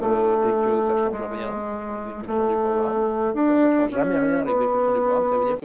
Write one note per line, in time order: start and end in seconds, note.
0.00 1.11 A3
1.12 2.23 G#3
2.27 3.34 A3
3.34 3.89 D4
3.90 4.45 C#4
4.45 5.56 B3